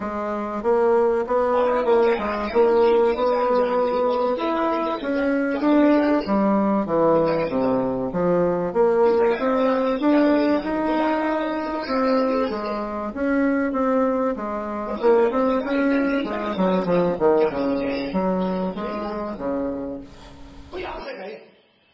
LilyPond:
\new Staff \with { instrumentName = "bassoon" } { \time 4/4 \tempo 4 = 96 gis4 ais4 b4 ais8 gis8 | ais4 b2 e'4 | cis'4 d'4 g4 e4 | c4 f4 ais4 c'4 |
d'4 dis'2 c'4 | gis4 cis'4 c'4 gis4 | ais8 c'8 cis'4 gis8 fis8 f8 dis8 | cis4 fis4 gis4 cis4 | }